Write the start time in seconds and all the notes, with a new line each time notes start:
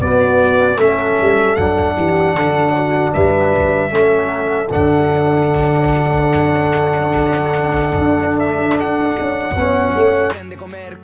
0.00 B3 F#4 D5
0.76 A3 C#4 A4 E5
1.21 G3
1.56 F#3 D4 F#5
1.96 E3 G4
2.34 D3 A4
2.75 F#4
3.13 G3 B4 E5
3.90 A3 C#4 A4
4.69 D3 D4 F#5
7.98 D4
8.39 E5
8.79 F#5
9.20 C#4
9.55 B3 C#4 C#5
9.95 A3